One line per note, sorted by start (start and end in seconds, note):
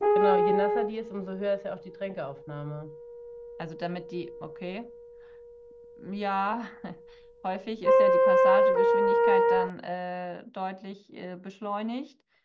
0.01 0.93 G#4
0.93 7.84 A#4
7.84 8.75 C5
8.75 9.67 A#4